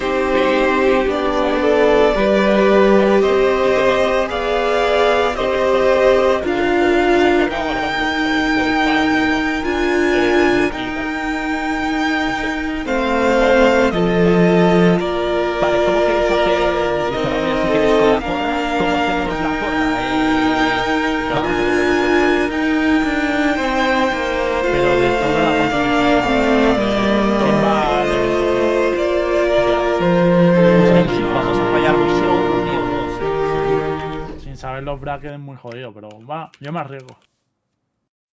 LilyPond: <<
  \new Staff \with { instrumentName = "violin" } { \time 4/4 \tempo 4 = 56 c''4 d''2 dis''4 | f''4 dis''4 f''4 g''4~ | g''4 gis''4 g''2 | f''4 dis''4 d''2 |
dis''4 f''4 g''2 | gis''4 g''2 f''4~ | f''4 dis''2 d''4 | c''4 ais'2. | }
  \new Staff \with { instrumentName = "violin" } { \time 4/4 g'4. a'8 b'4 c''4 | d''4 c''4 ais'2~ | ais'1 | c''4 a'4 ais'2~ |
ais'8 a'8 ais'2.~ | ais'2 c''2 | d''2 c''4. ais'8~ | ais'8 a'8 f'2 g'4 | }
  \new Staff \with { instrumentName = "viola" } { \time 4/4 dis'4 d'4 g'2 | gis'4 g'4 f'4 dis'4~ | dis'4 f'4 dis'2 | c'4 f'2. |
dis'4 d'4 dis'2 | f'4 dis'2 f'8 dis'8 | d'8 c'8 ais4 f'2~ | f'8 dis'8 d'2 dis'4 | }
  \new Staff \with { instrumentName = "cello" } { \time 4/4 c'4 b4 g4 c'4 | b4 c'4 d'4 dis'4~ | dis'4 d'4 dis'2 | a4 f4 ais2 |
c'4 ais4 dis'2 | d'4 dis'8 d'8 c'8 ais8 a4 | ais8 a8 g4 a4 ais4 | f4 ais,2 dis4 | }
>>